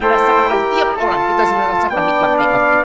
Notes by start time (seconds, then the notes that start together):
0.00 E4 A4 C5 G5
0.48 G4 A#4
0.95 F4 A4 A5
1.89 B3 D4 D5 G5
2.37 F5